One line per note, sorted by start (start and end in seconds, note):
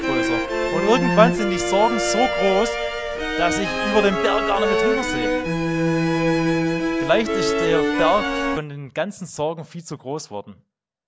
0.00 0.23 C4
0.00 0.45 E4
0.00 1.37 C5
0.00 0.47 G5
0.26 0.48 A#3
0.49 0.71 A3
0.49 2.29 F4
0.49 1.36 A5
0.72 0.94 G3
0.95 1.35 F3
1.35 3.16 A#3
1.35 3.18 D5
1.35 3.17 F5
2.29 3.64 A#4
3.18 3.63 D#4
3.18 4.08 D#5
3.18 3.62 F#5
3.62 4.08 C4
3.62 4.55 G#4
3.62 4.07 G#5
4.09 4.53 C#4
4.09 4.99 C#5
4.09 4.54 E5
4.53 4.98 A3
4.53 5.00 A4
4.53 5.44 F#5
4.99 5.44 B3
4.99 5.44 D#4
4.99 7.24 B4
5.44 6.79 E3
5.44 7.67 E4
5.44 7.24 G#5
6.79 7.24 E4
7.24 7.69 C#4
7.24 7.93 A4
7.24 7.70 E5
7.67 8.12 D4
7.67 8.58 F#5
7.93 8.13 B4
8.12 8.57 A#3
8.12 8.58 C#4
8.12 8.58 C#5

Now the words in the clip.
größer. Und irgendwann sind die Sorgen so groß, dass ich über den Berg gar nicht mehr drüber sehe. Vielleicht ist der Berg von den ganzen Sorgen viel zu groß worden.